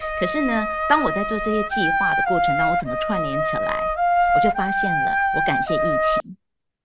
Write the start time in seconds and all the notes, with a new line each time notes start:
0.00 D#5
1.70 G5
2.25 F5
2.84 D#5
3.96 F5
4.54 G5
5.66 D#5